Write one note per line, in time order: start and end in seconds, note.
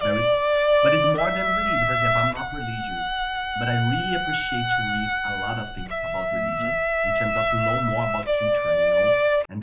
0.00 1.17 D5
1.17 2.35 E5
2.35 5.88 F#5
5.90 8.25 E5
8.26 9.43 D5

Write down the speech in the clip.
very but it's more than religion. For example i'm not religious but i really appreciate to read a lot of things about religion in terms of to know more about culture you know and